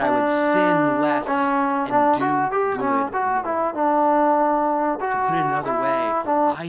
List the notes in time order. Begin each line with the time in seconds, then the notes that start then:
0.00 D4
1.27 C#4
1.89 D4
2.19 F#4
2.51 G4
2.79 C#4
3.13 F#4
3.44 E4
3.74 D4
5.00 F#4
5.64 E4
6.25 D4